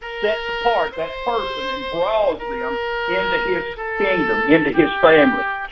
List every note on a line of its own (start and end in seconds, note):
0.01 0.92 A#4
0.92 2.35 C5
2.38 3.76 A#4
3.76 4.71 A4
4.72 5.68 G4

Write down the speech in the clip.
sets apart that person and draws them into His kingdom, into His family.